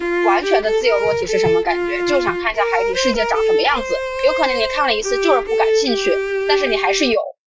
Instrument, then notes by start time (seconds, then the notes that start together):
violin
0.00 F4
0.42 G4
0.65 A4
0.83 A#4
1.27 A4
1.65 F4
2.54 A#4
2.94 C5
3.14 A#4
3.34 A4
3.68 A#4
3.75 C5
5.03 G4
5.46 A4
5.86 G4